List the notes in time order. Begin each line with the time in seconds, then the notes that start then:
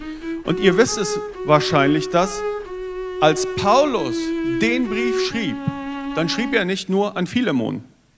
0.00 D#4
0.21 E4
0.45 F#4
0.86 G#4
1.34 F#4
2.19 G#4
2.65 F#4
3.95 E4
4.85 F#4
5.29 C#4